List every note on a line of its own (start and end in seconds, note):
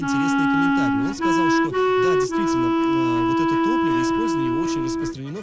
0.00 1.15 C#4
1.18 1.70 E4
1.70 2.27 F#4
2.28 5.13 E4